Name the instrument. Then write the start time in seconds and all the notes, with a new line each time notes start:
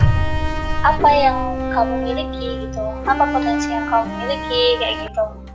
double bass
0.00 D#4
1.02 C4
3.07 D4
4.05 D#4